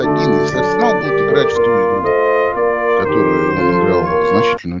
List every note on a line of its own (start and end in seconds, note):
0.00 0.51 D3
0.00 0.52 A3
0.00 0.52 F#4
0.00 2.03 D5
0.52 1.02 F#3
0.52 1.04 D4
0.52 1.05 A4
1.02 1.26 G3
1.02 1.54 G4
1.02 2.03 A#4
1.26 1.52 A3
1.54 2.02 A#3
1.54 3.07 F4
2.02 2.53 A3
2.02 2.54 C5
2.02 2.54 D#5
2.54 3.05 A#3
2.54 3.56 A#4
2.54 3.04 D5
3.04 3.56 D#3
3.04 3.57 G4
3.04 4.04 C5
3.56 4.09 F3
3.56 4.57 F4
3.56 4.07 A4
4.04 4.57 A#3
4.04 4.57 A#4
4.04 4.55 C#5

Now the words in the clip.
один. Если Арсенал будет играть в ту игру, в которой он играл значительную